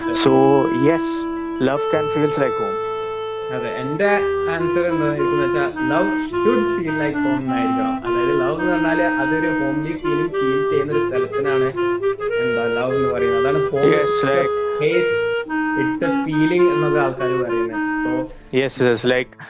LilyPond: \new Staff \with { instrumentName = "clarinet" } { \time 4/4 \tempo 4 = 105 e'2. a'4~ | a'2. g'4 | f'8 e'8 f'4 dis'4 f'4 | dis'8 d'8 c'4 f'4 dis'4~ |
dis'4. f'8 g'4 f'8 g'16 gis'16 | g'8 f'8 g'16 gis'16 ais'4 gis'8 g'4 | gis'2 ais'4 dis'4 | cis'8 dis'8 f'4 fis'8 f'8 dis'4 | }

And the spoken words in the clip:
So yes love can feels like home അതെ എന്റെ answer എന്തായിരിക്കും വെച്ചാൽ love should feel like home എന്നായിരിക്കണം. അതായത് love എന്ന് പറഞ്ഞാൽ അതൊരു ഹോംലി ഫീലിംഗ് ഫീൽ ചെയ്യുന്ന ഒരു സ്ഥലത്തിനാണ് എന്താ ലവ് എന്ന് പറയുന്നത്. അതാണ് home like- it's a feeling എന്നൊക്കെ ആൾക്കാർ പറയുന്നത് so yes yes like